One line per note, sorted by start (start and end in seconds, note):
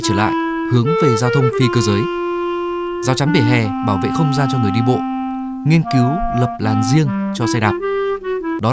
0.00 0.80 E4
0.82 1.21 A4
1.21 1.40 A#4
1.40 1.50 A4
1.51 1.59 G4
1.59 3.19 F4
3.22 3.59 D4
3.59 5.79 C4
5.82 6.59 A#3
6.59 6.99 C4
7.00 7.38 G3
7.38 7.58 E4
7.61 7.79 F4
7.79 8.19 G4
8.21 8.40 F#4
8.40 8.59 E4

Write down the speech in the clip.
trở lại hướng về giao thông phi cơ giới. Giao chắn vỉa hè bảo vệ không gian cho người đi bộ, nghiên cứu lập làn riêng cho xe đạp. Đó